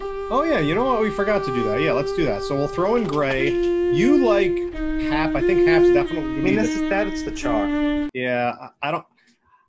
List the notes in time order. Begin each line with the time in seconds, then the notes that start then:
0.00 G4
3.37 F4
4.73 D#4
5.40 F4
6.05 D#4
7.42 D4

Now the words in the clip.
Oh yeah, you know what? We forgot to do that. Yeah, let's do that. So we'll throw in Gray. You like Happ? I think Happ's definitely. I mean, this the, is that. It's the chalk. Yeah, I don't.